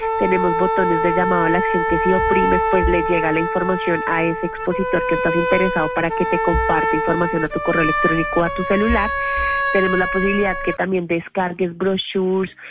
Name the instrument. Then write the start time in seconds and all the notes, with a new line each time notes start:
oboe
0.00 A4
4.69 B4
6.09 A4
7.50 D5
8.43 C#5